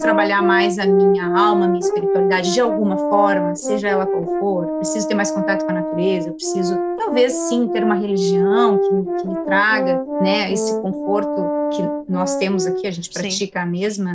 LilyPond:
\new Staff \with { instrumentName = "horn" } { \time 4/4 \tempo 4 = 149 dis'4 f'4 g'4 f'4~ | f'8 g'16 gis'16 g'4 f'8 dis'8 d'4~ | d'4 c'8 gis'8 g'8 f'8 dis'4~ | dis'1 |
f'4. d'8 e'4 f'4 | g'2~ g'8 f'8 e'8 d'8 | c'4 d'4 a4 d'4~ | d'2 cis'4 fis'4 | }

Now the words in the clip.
trabalhar mais a minha alma, a minha espiritualidade de alguma forma, seja ela qual for. Preciso ter mais contato com a natureza. Eu preciso, talvez sim, ter uma religião que, que me traga né, esse conforto que nós temos aqui, a gente pratica Sim. a mesma,